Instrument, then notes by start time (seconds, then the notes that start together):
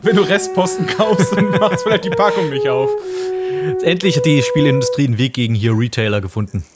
horn
0.03 F#4
1.02 B4
2.02 A#4
2.50 G#4
3.00 F#4
4.01 B4